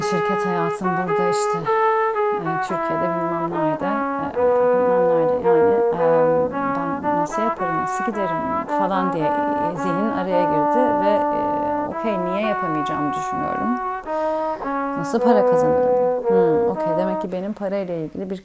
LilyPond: \new Staff \with { instrumentName = "trombone" } { \time 4/4 \tempo 4 = 111 gis'4. fis'8 gis'4 a'4 | gis'8 fis'8 e'4. dis'8 cis'4 | b2 ais4 b4 | cis'4 d'8 e'8 fis'4 e'4 |
d'8 cis'8 d'4 cis'4 d'4~ | d'2 e'4 fis'4~ | fis'2 dis'4 cis'4 | b2 ais4 dis'4 | }